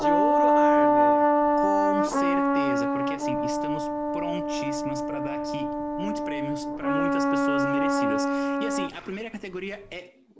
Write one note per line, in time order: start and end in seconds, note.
0.00 2.11 D4
2.12 3.18 C#4
3.18 6.81 D4
6.81 8.91 C#4